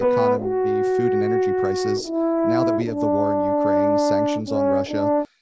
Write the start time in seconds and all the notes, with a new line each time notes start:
0.00 B3
0.41 F#4
2.04 E4
2.86 D4
4.45 C#4
4.88 D4